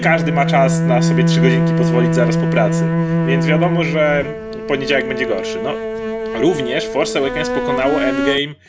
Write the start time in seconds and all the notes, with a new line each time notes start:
0.00 E3
4.22 A3
7.21 B3
7.82 C#4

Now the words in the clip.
każdy ma czas na sobie trzy godzinki pozwolić zaraz po pracy. Więc wiadomo, że poniedziałek będzie gorszy. No, również Force Awakens pokonało Endgame